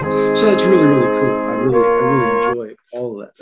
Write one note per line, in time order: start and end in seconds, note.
0.00 1.69 G#3
0.00 1.72 C4
0.00 1.71 D#4
0.00 1.72 G#4
1.70 2.53 A#3
1.70 2.53 F4
1.70 2.53 A#4
1.70 2.53 C#5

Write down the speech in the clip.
So that's really, really cool. I really, I really enjoy all of that.